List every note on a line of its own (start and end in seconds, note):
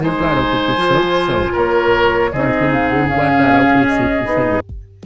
0.00 0.76 G#3
0.00 0.77 D#4
0.00 1.52 C5
0.00 1.56 G#5
0.76 1.53 F3
0.76 2.31 F4
1.52 2.32 A#3
1.52 2.29 A#4
1.52 2.32 C#5
2.32 3.08 C4
2.32 3.11 D#4
2.32 4.60 G#4
2.32 2.71 D#5
2.72 2.88 F5
2.88 3.07 F#5
3.08 4.23 C#4
3.08 4.24 C#4
3.08 3.85 F5
3.87 4.60 D#5
4.24 4.60 B3
4.24 4.60 D#4